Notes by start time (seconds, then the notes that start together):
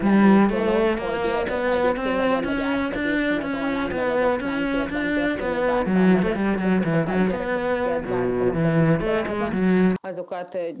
0.01 G3
0.49 A3
0.97 A#3
1.49 B3
1.95 C4
2.43 C#4
2.94 D4
3.41 C#4
3.91 B3
4.39 C#4
4.89 D4
5.39 B3
5.86 F#3
6.22 A3
6.35 G3
6.58 F#3
6.84 E3
7.07 F#3
7.30 B3
8.05 B2
8.53 E3
9.00 A3
9.27 G#3
9.52 F#3